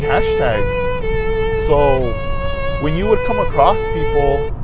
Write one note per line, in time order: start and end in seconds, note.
0.00 0.50 A4
0.50 1.00 B4
1.00 1.75 A4
1.75 2.00 B4
2.02 3.00 C#5
3.00 3.50 B4
3.51 4.50 A4